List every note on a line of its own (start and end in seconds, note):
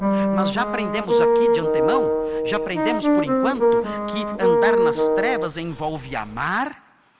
0.00 0.54 G3
0.54 1.07 G#3
1.07 1.60 A#3
1.60 2.70 D#3
2.74 3.02 D#4
3.02 3.25 D4
3.25 3.53 C4
3.59 3.82 A#3
3.82 4.37 G#3
4.39 4.94 A#3
4.94 5.49 D#3